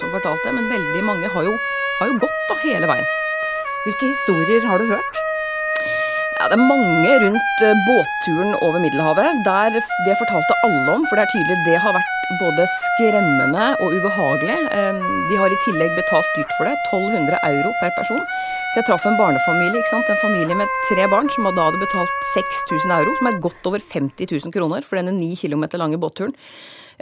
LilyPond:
\new Staff \with { instrumentName = "trumpet" } { \time 4/4 \tempo 4 = 82 b'2 cis''4 dis''4~ | dis''4 cis''2 dis''4~ | dis''4 f''4 g''4 gis''4~ | gis''4. f''4. fis''8 gis''8~ |
gis''8 fis''4 f''4 dis''4.~ | dis''8 cis''4 dis''4 f''4.~ | f''4 fis''4 f''4 dis''4 | c''4 cis''2 c''4 | }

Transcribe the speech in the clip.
som fortalte. Men veldig mange har jo, har jo gått da, hele veien. Hvilke historier har du hørt? Ja, Det er mange rundt eh, båtturen over Middelhavet. Der det fortalte alle om, for det er tydelig det har vært både skremmende og ubehagelig. De har i tillegg betalt dyrt for det. 1200 euro per person. Så jeg traff en barnefamilie, en familie med tre barn, som da hadde betalt 6000 euro, som er godt over 50 000 kroner for denne ni kilometer lange båtturen.